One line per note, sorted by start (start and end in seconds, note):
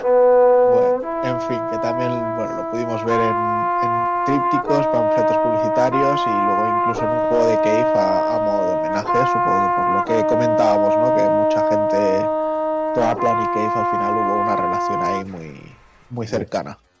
0.00 1.02 B3
1.02 3.09 E4
3.09 4.64 F4
4.66 5.91 D#4
5.91 6.95 F4
6.97 9.04 D#4
9.06 10.06 F4
10.06 13.17 D#4
13.18 15.25 F4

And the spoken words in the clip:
Bueno, en fin, que también bueno, lo pudimos ver en, en, trípticos, panfletos publicitarios y luego incluso en un juego de Cave a, a, modo de homenaje, supongo que por lo que comentábamos, ¿no? Que mucha gente, toda Plan y Cave al final hubo una relación ahí muy, muy cercana.